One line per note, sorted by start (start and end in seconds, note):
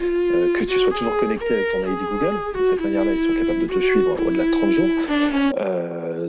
0.00 0.68 F4
0.68 0.90 F#4
0.90 1.37 G#4
1.40 1.85 A#4
1.85 2.54 G#4
2.54 2.77 F#4
2.79 3.68 E4
3.68 4.14 F#4
4.17 5.08 E4
5.08 5.31 D4
5.31 5.52 C#4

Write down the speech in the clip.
euh, que tu sois toujours connecté avec ton ID Google. De cette manière-là, ils sont capables de te suivre au-delà de 30 jours. Euh,